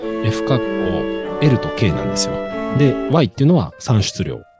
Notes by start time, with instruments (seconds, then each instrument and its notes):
0.00 double bass A3, viola E4, horn A4, clarinet C#5
0.62 double bass G3
1.22 double bass F#3, viola D4, clarinet D5
1.87 double bass G3, horn B4, clarinet E5
2.50 double bass A3, viola C#4, horn A4
2.85 horn G4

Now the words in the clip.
f 括弧 l と k なんですよ。で、y っていうのは産出量。